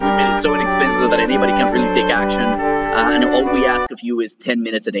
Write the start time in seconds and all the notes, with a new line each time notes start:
0.00 G3 D4 G4 A#4
0.43 F#3 A4 D5
0.65 G4
0.84 A4
1.08 C5
1.27 G3 G4 B4
1.71 F#3 A4 C5
2.14 G3 G4 B4
2.57 D3 A4
3.01 D4 F#4
3.42 B3 D5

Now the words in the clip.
We made it so inexpensive so that anybody can really take action. Uh, and all we ask of you is 10 minutes a day.